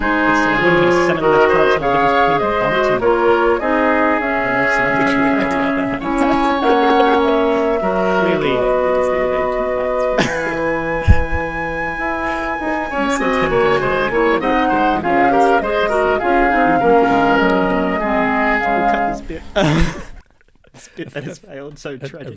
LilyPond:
<<
  \new Staff \with { instrumentName = "flute" } { \time 4/4 \tempo 4 = 100 c''4 cis''4 dis''4 f''4 | dis''4 cis''4 dis''4 e''4~ | e''2 gis''4 fis''4 | e''2 dis''2~ |
dis''4 gis''2.~ | gis''1 | fis''4 f''4 dis''4 f''4~ | f''4 dis''2 f''4 | }
  \new Staff \with { instrumentName = "oboe" } { \time 4/4 gis'2 ais'8 c''8 cis''4 | c''4 ais'4 gis'2~ | gis'2 cis''2~ | cis''4 ais'4 b'2~ |
b'1~ | b'4. cis''8 dis''8 cis''8 c''8 cis''8 | dis''8 c''8 gis'8 ais'8 c''8 ais'8 gis'4 | ais'2 gis'2 | }
  \new Staff \with { instrumentName = "clarinet" } { \time 4/4 dis'4 f'4 fis'4 gis'4~ | gis'8 fis'8 f'4 dis'4 cis'4~ | cis'2 e'4 cis'4~ | cis'4 fis'2.~ |
fis'4 e'2.~ | e'2 fis'4. e'8 | dis'4 f'8 g'8 gis'8 fis'8 f'8 dis'8 | cis'2 c'4 gis4 | }
  \new Staff \with { instrumentName = "bassoon" } { \time 4/4 gis4 f4 dis4 cis4 | gis4 ais4 c'4 cis'4~ | cis'4 cis4 cis'4 ais4~ | ais4 fis4 b2~ |
b4 e2. | e'4 dis'8 cis'8 c'8 ais8 gis8 ais8 | c'8 gis8 cis'4 gis4 cis'8 c'8 | ais8 gis8 fis4 gis4 cis4 | }
>>